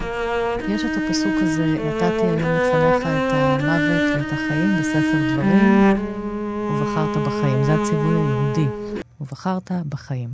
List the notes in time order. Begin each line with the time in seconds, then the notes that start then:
0.00 A#3
0.60 D#4
1.77 A3
2.42 B3
3.01 C4
3.60 D4
4.19 D#4
5.41 G3
5.96 G#3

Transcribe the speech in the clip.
יש את הפסוק הזה, נתתי היום לפניך את המוות ואת החיים בספר דברים, ובחרת בחיים. זה הציווי היהודי. ובחרת בחיים.